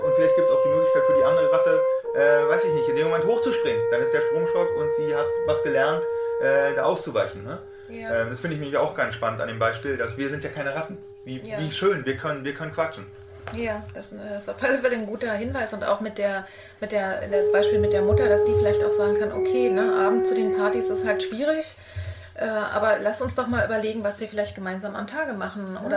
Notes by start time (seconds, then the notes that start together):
0.00 C5
2.04 A#4
7.10 G4
17.30 G#4
19.33 F#4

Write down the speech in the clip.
Und vielleicht gibt es auch die Möglichkeit für die andere Ratte, äh, weiß ich nicht, in dem Moment hochzuspringen. Dann ist der Stromschock und sie hat was gelernt, äh, da auszuweichen. Ne? Ja. Ähm, das finde ich nämlich auch ganz spannend an dem Beispiel, dass wir sind ja keine Ratten. Wie, ja. wie schön, wir können, wir können quatschen. Ja, das ist auf alle Fälle ein guter Hinweis und auch mit der, mit der, das Beispiel mit der Mutter, dass die vielleicht auch sagen kann, okay, ne, Abend zu den Partys ist halt schwierig. Äh, aber lass uns doch mal überlegen, was wir vielleicht gemeinsam am Tage machen oder